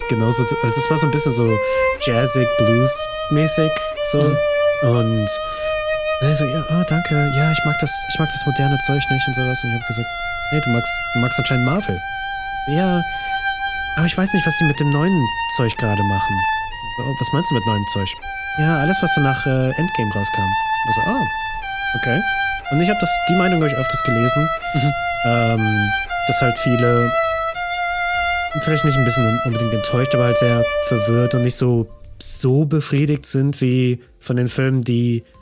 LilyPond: \new Staff \with { instrumentName = "violin" } { \time 4/4 \tempo 4 = 61 ais'4. c''8 d''4 dis''4 | d''4 dis''2 f''4 | g''2 f''2 | g''2~ g''8 gis''8 ais''4 |
a''4 ais''4. g''4. | a''2 g''4 f''4 | e''4 f''4 g''8 f''8 e''4 | f''4 e''4 d''2 | }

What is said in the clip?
genauso, also das war so ein bisschen so jazzig, blues-mäßig, so. Mhm. Und, und er so, ja, oh, danke, ja, ich mag das, ich mag das moderne Zeug nicht und sowas. Und ich habe gesagt, hey, du magst, du magst anscheinend Marvel. So, ja, aber ich weiß nicht, was sie mit dem neuen Zeug gerade machen. Also, oh, was meinst du mit neuem Zeug? Ja, alles, was so nach äh, Endgame rauskam. Also, ah, oh, okay. Und ich habe das, die Meinung habe ich öfters gelesen, mhm. ähm, dass halt viele vielleicht nicht ein bisschen unbedingt enttäuscht, aber halt sehr verwirrt und nicht so so befriedigt sind wie von den Filmen, die